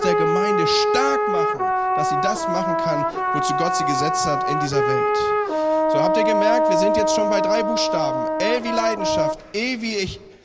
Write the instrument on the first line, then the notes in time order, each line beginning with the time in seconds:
trombone
0.00 G#4
1.58 F#4
2.35 E4
3.14 F#4
4.71 G#4
5.48 D#4
8.61 E4
8.97 D#4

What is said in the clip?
der Gemeinde stark machen, dass sie das machen kann, wozu Gott sie gesetzt hat in dieser Welt. So habt ihr gemerkt, wir sind jetzt schon bei drei Buchstaben. L wie Leidenschaft, E wie ich